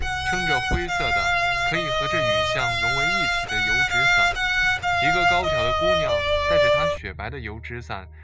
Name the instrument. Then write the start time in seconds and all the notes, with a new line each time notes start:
violin
0.01 F#5
0.87 F5
1.74 D#5
2.58 F5
3.48 F#5
3.89 F5
4.35 F#5
4.82 F5
5.43 D#5
6.08 D5